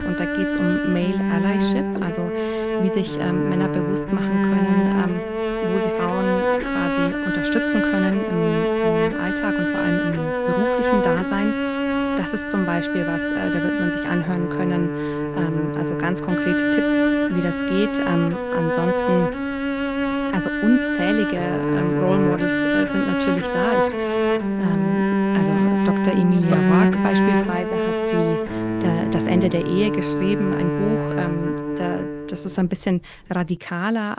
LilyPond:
\new Staff \with { instrumentName = "cello" } { \time 4/4 \tempo 4 = 59 d'4 g4 a4 d4 | g4 a4 b8 cis'8 d'4 | a4 d'4 b4 cis'4 | d'2 d2 |
d'4 cis'4 b4 cis'4 | d'4 d4 d'8 cis'8 b8 a8 | g2 fis8 g8 a4 | a,4 d2. | }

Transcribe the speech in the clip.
Und da geht's um Male Allyship, also wie sich ähm, Männer bewusst machen können, ähm, wo sie Frauen quasi unterstützen können im, im Alltag und vor allem im beruflichen Dasein. Das ist zum Beispiel was, äh, da wird man sich anhören können. Ähm, also ganz konkrete Tipps, wie das geht. Ähm, ansonsten, also unzählige ähm, Role Models äh, sind natürlich da. Ich ähm, also Dr. Emilia Roark beispielsweise hat die, der, das Ende der Ehe geschrieben, ein Buch, ähm, da, das ist ein bisschen radikaler,